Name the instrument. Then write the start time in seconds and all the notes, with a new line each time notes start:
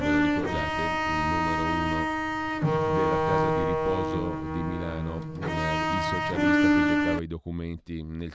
double bass
0.00 D4
0.45 D#4
2.62 D#3
5.47 D#4
6.35 D4